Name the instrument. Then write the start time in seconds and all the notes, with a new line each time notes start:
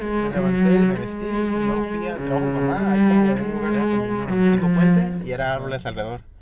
cello
0.00 G#3
0.35 F#3
0.94 G#3
2.17 C#3
2.76 G3
3.37 G#3
4.27 F#3
4.59 F3